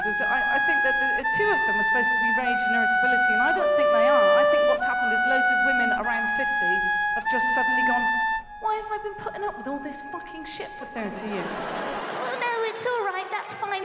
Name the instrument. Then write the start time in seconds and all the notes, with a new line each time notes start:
clarinet
0.00 G#5
1.22 A5
2.43 F#5
3.58 D5
4.78 F#5
6.02 G#5
7.23 A5
8.41 G#5